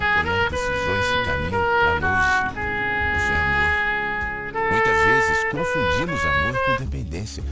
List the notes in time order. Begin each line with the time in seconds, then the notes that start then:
0.00 G#4
0.24 A#4
0.52 B4
1.51 A#4
2.00 F#4
2.55 G#4
4.53 A4
5.56 B4
6.07 C#5
6.53 C5